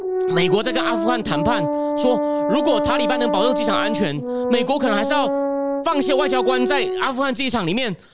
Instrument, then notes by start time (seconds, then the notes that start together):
horn
0.00 F#4
0.61 E4
1.20 D4
4.15 B3
4.70 C#4
5.91 F#4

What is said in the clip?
美国在跟阿富汗谈判，说如果塔利班能保证机场安全，美国可能还是要放一些外交官在阿富汗机场里面